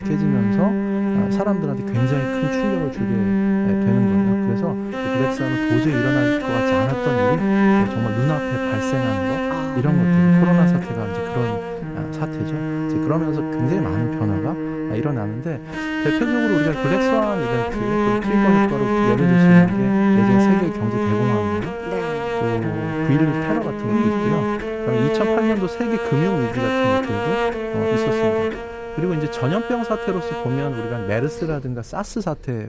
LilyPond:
\new Staff \with { instrumentName = "cello" } { \time 4/4 \tempo 4 = 61 g2 c'4 g4~ | g4 c'8 dis'8 d'8 c'8 b8 g8 | c'2 f4 ais4 | dis1 |
dis'8 d'8 c'8 ais8 gis8 g8 gis8 f8 | g4 gis4 ais4 dis4 | gis4 a4 ais4 c'8 ais8 | a4 ais2. | }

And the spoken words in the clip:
깨지면서 아, 사람들한테 굉장히 큰 충격을 주게 되는 거예요. 그래서 이 블랙스완은 도저히 일어날 것 같지 않았던 일이 정말 눈앞에 발생하는 거 아. 이런 것들 코로나 사태가 이제 그런 아, 사태죠. 이제 그러면서 굉장히 많은 변화가 일어나는데 대표적으로 우리가 블랙스완 이벤트 또는 트리거 효과로 예를 들수 있는 게 예전 세계 경제 대공황이나 네. 또9.11 테러 같은 것도 음. 있고요. 그다음에 2008년도 세계 금융 위기 같은 것들도 어, 있었습니다. 그리고 이제 전염병 사태로서 보면 우리가 메르스라든가 사스 사태